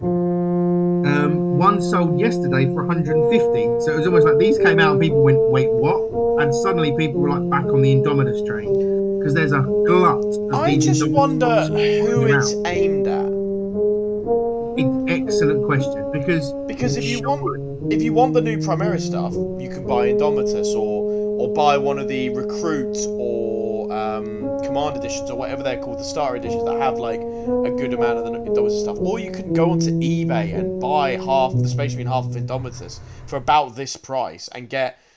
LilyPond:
\new Staff \with { instrumentName = "tuba" } { \time 4/4 \tempo 4 = 59 f2. ais4 | a8 g8 a4 ais4 f8 gis8~ | gis8 g4 gis4 dis4 gis8~ | gis8 g4 gis8 ais8 c'8 gis8 cis'8~ |
cis'8 cis4 dis4 f8 fis8 gis8~ | gis1 | cis'2 ais4 b8 ais8 | gis8 fis8 e4 fis4 b,4 | }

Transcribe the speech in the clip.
um one sold yesterday for 150 so it was almost like these came out and people went wait what and suddenly people were like back on the indomitus train because there's a glut of I these just Indomitus wonder who it's out. aimed at. E- excellent question because Because if you Surely. want if you want the new Primaris stuff, you can buy Indomitus or or buy one of the recruit or um, command editions or whatever they're called, the starter editions that have like a good amount of the Indomitus stuff. Or you can go onto eBay and buy half the Space Marine half of Indomitus for about this price and get